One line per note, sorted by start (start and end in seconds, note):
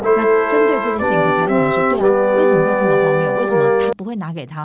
0.00 0.98 A3
0.00 1.01 E4
0.00 1.00 A4
0.00 0.98 C5
0.98 1.48 B3
0.98 1.50 D4
0.98 3.93 G4
0.98 1.47 D5
1.48 1.97 C4
1.48 1.99 C4
1.48 1.97 E5
1.98 3.93 G3
1.98 3.47 B3
1.98 3.93 D5
3.48 3.93 A#3